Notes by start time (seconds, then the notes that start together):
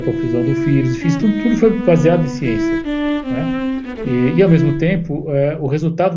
0.00 E4
1.01 C#4
1.21 D#4
1.62 B3
2.44 E4
2.84 D4
3.23 C4
3.84 B3
3.97 A3
4.04 B3
4.45 E4